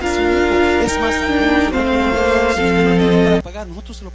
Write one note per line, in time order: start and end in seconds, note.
0.00 0.87 D4
0.00 0.85 F4
0.00 1.71 A#4
0.00 0.86 F5
0.85 1.28 D#4
0.85 1.72 D#4
0.85 1.72 G5
1.28 1.71 D4
1.71 2.56 A3
1.71 2.14 C4
1.71 2.56 C5
1.71 2.98 F5
2.14 2.57 A#3
2.56 3.41 F3
2.56 3.41 C4
2.56 3.41 A4
2.98 3.41 D#5